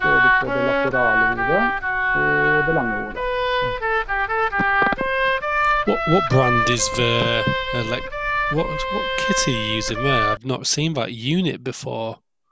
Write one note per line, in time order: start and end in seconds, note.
0.00 0.44 F#4
0.46 0.91 C#4
0.91 1.36 F#4
1.36 1.81 G4
1.81 3.15 F#4
3.15 3.80 B4
3.80 4.03 A4
4.08 4.28 G4
4.28 4.50 A4
4.51 4.96 G4
4.97 5.41 C5
5.41 5.85 D5
5.85 6.31 E5
6.31 6.76 D5
6.78 8.11 C5
8.11 8.56 D5
8.56 9.91 C5
9.94 10.37 D5